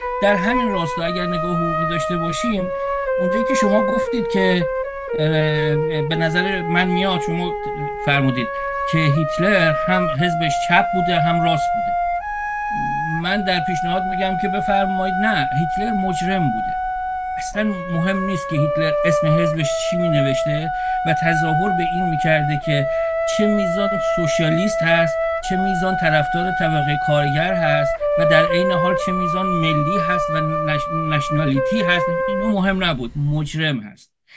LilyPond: \new Staff \with { instrumentName = "flute" } { \time 4/4 \tempo 4 = 59 b'4 dis''4. cis''8 c''4 | ais'8 c''16 cis''16 ais'4 gis'2 | cis''4 dis''4 f''2 | gis''4 fis''2.~ |
fis''4~ fis''16 cis''4 d''4 e''8.~ | e''16 fis''2 e''4.~ e''16~ | e''4 fis''2 e''8 d''8 | c''8 d''2~ d''8 c''4 | }